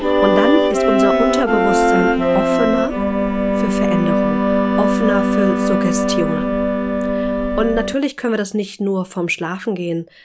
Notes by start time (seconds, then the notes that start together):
0.00 B3 D4 G4 D5
0.71 C4 E5
1.10 B3
1.44 A3 C4 F4 F5
2.16 F3 C5 E5
2.89 G3 B3 G4 D5